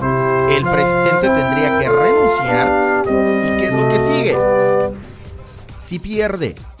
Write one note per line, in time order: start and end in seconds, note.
0.00 0.61 C3
0.00 0.61 E4
0.00 0.62 G4
0.00 0.62 C5
0.61 1.22 F3
0.61 1.22 F4
0.61 1.55 C5
0.61 1.23 F5
1.22 1.83 C4
1.22 1.84 E4
1.22 1.84 G5
1.59 1.87 A#4
1.84 2.43 A3
1.84 2.45 F4
1.84 2.48 A4
1.84 3.05 F5
2.43 3.04 B3
2.43 3.07 D4
2.43 3.70 G4
3.05 3.68 G3
3.05 3.68 C4
3.05 4.27 D#5
3.68 4.29 C3
3.68 4.29 A3
3.68 4.28 F#4
4.28 4.91 G3
4.28 4.92 B3
4.28 4.89 G4
4.28 4.92 D5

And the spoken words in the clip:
el presidente tendría que renunciar. ¿Y qué es lo que sigue? Si pierde.